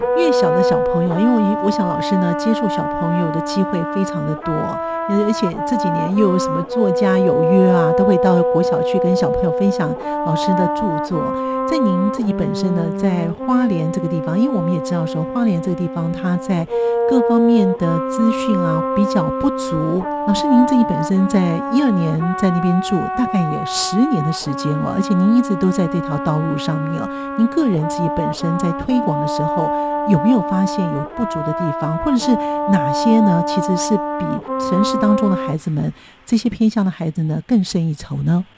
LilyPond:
\new Staff \with { instrumentName = "trombone" } { \time 4/4 \tempo 4 = 54 b4 d'2. | e'4 d'8 c'8 b2~ | b4 d'4 c'4 g4 | c'2. ais4 |
c'2 d'4 cis'4 | fis'2 cis'2~ | cis'4 d'8 cis'8 d'2 | e'4 d'2 c'4 | }